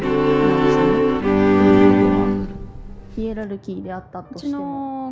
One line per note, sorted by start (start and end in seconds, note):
0.00 1.19 D3
0.00 1.20 C4
0.00 1.22 F#4
0.00 1.22 A4
1.19 2.39 G2
1.19 2.40 B3
1.19 2.44 D4
1.19 2.42 G4